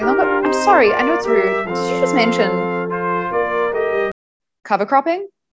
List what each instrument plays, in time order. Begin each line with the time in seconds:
0.00 tuba D#4, trombone G4, horn G4, trumpet A#4
0.22 tuba D4, trombone F4
0.42 tuba C4, trombone D#4, trumpet C5
0.65 horn A4
0.82 tuba A#3, trombone F4, horn A#4, trumpet D5
1.24 tuba G3, trombone G4, trumpet E5
1.64 tuba F3, trombone C4, horn A4, trumpet F5
2.89 trombone F4, trumpet C5
3.31 tuba A#3, horn A#4, trumpet D5
3.71 tuba A3, trombone G4, trumpet D#5
3.91 tuba G3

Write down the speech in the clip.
And they'll go i'm sorry i know it's rude. Did you just mention cover cropping?